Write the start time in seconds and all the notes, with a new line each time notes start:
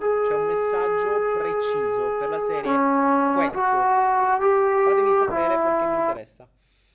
0.00 G#4
2.64 C#4
3.53 F#4
4.40 G4
5.30 E4